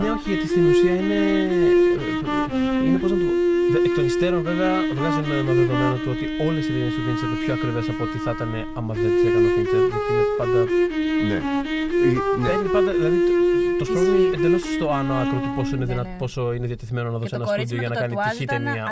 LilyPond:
\new Staff \with { instrumentName = "viola" } { \time 4/4 \tempo 4 = 121 d'8 dis'8 f'4 dis'4 f'4 | dis'8 d'8 c'4 f'2~ | f'4 dis'4 d'8 dis'8 f'8 d'8 | dis'1~ |
dis'2 f'4. fis'8 | gis'4 fis'8 f'8 dis'4 cis'8 dis'8 | f'8 g'8 gis'8 fis'8 f'2 | fis'4 f'8 dis'8 cis'2 | }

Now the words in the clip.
Ναι, όχι, γιατί στην ουσία είναι. Είναι πώς να το πω. Εκ των υστέρων, βέβαια, βγάζει νόημα δεδομένο του ότι όλες οι ταινίες του Βίντσερ είναι πιο ακριβές από ότι θα ήταν άμα δεν τις έκανε ο Φίντσερ, γιατί είναι πάντα. Ναι. Ή, ναι. Παίρνει πάντα, δηλαδή το, το σπρώχνει εντελώς στο άνω άκρο του πόσο είναι, ναι, ναι. πόσο είναι διατεθειμένο να δώσει ένα στούντιο για να κάνει τυχή ταινία.